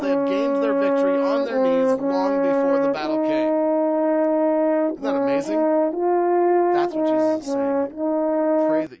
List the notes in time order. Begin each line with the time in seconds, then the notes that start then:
0.00 C#4
1.48 C4
1.98 C#4
2.99 D#4
4.96 C#4
5.43 D#4
5.92 F4
6.90 D#4
7.39 C#4
7.89 D#4